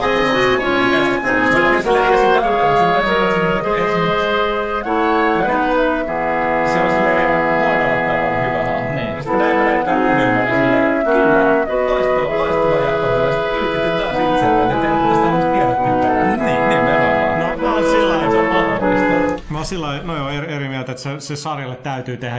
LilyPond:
<<
  \new Staff \with { instrumentName = "flute" } { \time 4/4 \tempo 4 = 99 gis''2. fis''4 | f''4 dis''2. | fis''4. e''2~ e''8~ | e''2.~ e''16 fis''8.~ |
fis''4~ fis''16 e''2 dis''8.~ | dis''16 e''2. fis''8.~ | fis''16 gis''4 fis''4.~ fis''16 e''4~ | e''4 b'4 cis''4 b'4 | }
  \new Staff \with { instrumentName = "oboe" } { \time 4/4 dis''4 cis''4 gis'4 ais'8 c''8 | cis''2 c''2 | cis''4 b'4 gis'2~ | gis'2.~ gis'16 a'8.~ |
a'16 gis'2 fis'4 b'8.~ | b'1~ | b'2~ b'8 a'8 gis'4~ | gis'4 b'4 a'4 gis'4 | }
  \new Staff \with { instrumentName = "clarinet" } { \time 4/4 gis'8 fis'8 f'4 dis'8 f'8 fis'4 | gis'4 ais'4 gis'2 | e'4 dis'4 b2~ | b2.~ b16 e'8.~ |
e'16 dis'4 e'4 cis'4 fis'8.~ | fis'16 gis'2. dis'8.~ | dis'16 e'4.~ e'16 dis'4 b4~ | b4 e'2 d'4 | }
  \new Staff \with { instrumentName = "bassoon" } { \time 4/4 c'4 cis'4 c'4 ais4 | gis4 fis4 gis2 | a4 b4 e2~ | e2.~ e16 b8.~ |
b16 c'4 cis'4 ais4 b8.~ | b16 e2 e'4 b8 a16~ | a16 gis8 a8 b8. b,4 e4~ | e4 gis4 a8 gis8 fis8 f8 | }
>>